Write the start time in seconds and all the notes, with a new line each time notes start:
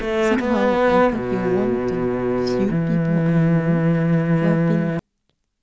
0.00 A3
0.40 B3
1.13 B2
2.70 E3